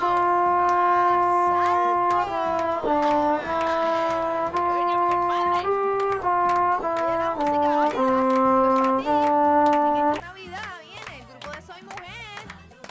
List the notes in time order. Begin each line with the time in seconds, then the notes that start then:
0.00 F4
2.26 E4
2.85 D4
3.42 E4
4.52 F4
5.63 G4
6.22 F4
6.82 E4
7.36 D4
7.95 C4
9.03 D4